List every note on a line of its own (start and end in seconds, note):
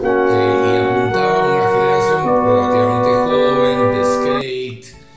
0.00 1.11 A#3
0.00 1.13 C#4
0.00 1.10 F#4
0.00 2.25 F#5
1.10 2.22 F#3
1.10 3.29 F#4
1.10 2.22 A#4
2.22 4.41 B3
2.22 4.41 B4
2.22 4.41 D5
3.29 4.40 G4